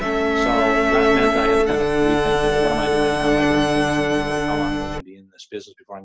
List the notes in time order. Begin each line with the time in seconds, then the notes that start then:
0.00 A3 C#4 A4 E5
1.66 D3 D4 F#5